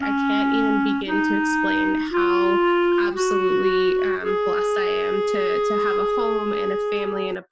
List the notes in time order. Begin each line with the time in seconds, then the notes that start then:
0.00 C#4
1.05 D#4
2.10 F4
3.13 F#4
4.21 G#4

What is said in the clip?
I can't even begin to explain how absolutely um, blessed I am to to have a home and a family and a